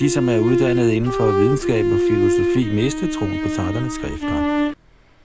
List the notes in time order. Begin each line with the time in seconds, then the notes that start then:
0.00 F4
1.05 G4
1.61 F4
2.61 D#4
4.20 D4